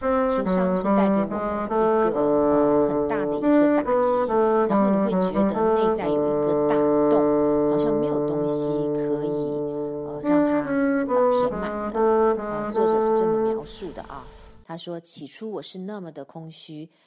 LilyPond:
\new Staff \with { instrumentName = "bassoon" } { \time 4/4 \tempo 4 = 141 c'4 fis4 g4 gis4 | a4 d2. | d'4 b4 a4 g4 | fis8 g8 a4 d2~ |
d1~ | d1 | d'4 cis'4 b4 gis4 | a4 gis4 a2 | }